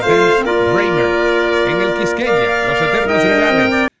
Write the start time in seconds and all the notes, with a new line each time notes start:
0.00 A3 F4 C5 F5
0.37 A#3 C4
0.45 F4 A#4 D5
2.23 A#4 D5 F5
3.05 D#4 D#5 G5
3.28 D4
3.48 C4
3.70 D5